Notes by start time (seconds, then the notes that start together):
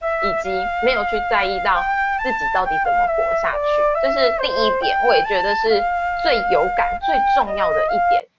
0.01 E5
0.43 F5
1.75 G5
2.18 A5
2.65 G5
2.85 F5
3.07 E5
3.52 D5
3.94 E5
4.38 C5
4.81 G5
5.24 A5
5.69 F5
7.00 G5
7.46 D#5
7.88 F5